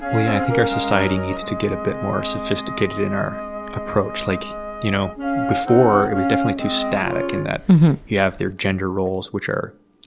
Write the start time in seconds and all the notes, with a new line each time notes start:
0.00 C#4 G#4 F5
0.24 C4
0.48 A#3 A#4
0.70 G#3
0.92 F#3 D#5
1.39 G#3 C4 G#4
5.16 C#4 F5
5.63 C4 D#4 F#5
6.08 C#4 F5
6.55 G#3 C4 D#5
7.01 C#3 F4 C#5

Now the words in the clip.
Well, yeah, I think our society needs to get a bit more sophisticated in our approach. Like, you know, before it was definitely too static in that Mm-hmm. you have their gender roles, which are